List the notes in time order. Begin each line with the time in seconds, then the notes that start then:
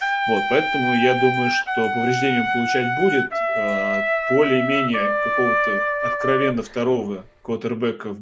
0.00 G5
1.66 F#5
3.30 E5
4.92 D5